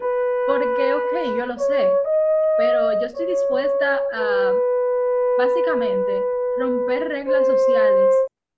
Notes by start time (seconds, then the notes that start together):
0.00 B4
1.57 C#5
2.04 D#5
3.13 C#5
4.16 B4
7.25 C5